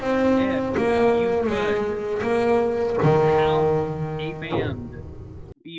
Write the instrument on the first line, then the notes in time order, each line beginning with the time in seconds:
double bass
0.00 C4
0.77 A#3
1.47 G#3
2.22 A#3
3.02 D#3